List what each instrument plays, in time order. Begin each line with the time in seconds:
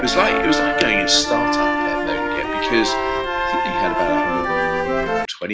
0.00 bassoon A3, cello C#4, oboe A4, flute F5
0.44 bassoon D3, cello D4
1.21 bassoon D4, cello F4, oboe D5, flute A5
2.05 oboe A#4, flute A#5
2.42 bassoon D#4, cello G4, oboe D#5
2.65 oboe C#5
2.82 bassoon E4, oboe C5
3.24 cello F4, bassoon F4, flute A5
3.83 bassoon E4
4.05 bassoon D4, oboe D5
4.26 bassoon C4
4.44 bassoon B3, cello G4, flute G5
4.83 bassoon C4, oboe C5
4.90 flute E5
5.05 bassoon A3, cello A4, flute F5